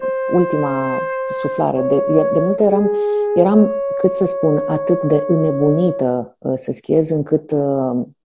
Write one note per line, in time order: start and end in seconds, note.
0.00 1.72 C5
1.74 2.58 C#5
2.58 3.45 G#4
3.48 6.08 C#5